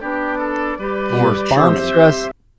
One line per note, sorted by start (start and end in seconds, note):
0.00 0.78 B3
0.00 0.79 D4
0.00 0.38 G4
0.00 1.56 D5
0.38 0.77 A4
0.78 1.54 G3
0.78 2.31 G4
0.78 1.56 B4
1.54 2.31 C4
1.54 2.31 C5
1.54 2.31 E5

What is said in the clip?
He Or responds Sherman. to us.